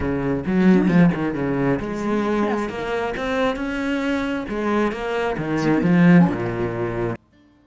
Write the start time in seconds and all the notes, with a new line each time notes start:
0.00 C#3
0.46 F#3
0.88 F3
1.14 D#3
1.34 C#3
1.79 G#3
2.69 A#3
3.16 C4
3.55 C#4
4.48 G#3
4.91 A#3
5.37 D#3
5.82 F3
6.27 A#2